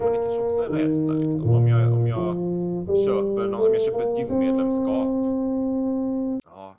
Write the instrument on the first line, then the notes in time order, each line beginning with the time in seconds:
tuba
0.00 A#3
0.69 D#3
1.43 A#2
2.15 F3
2.87 G3
3.57 A3
3.92 A#3
4.29 C4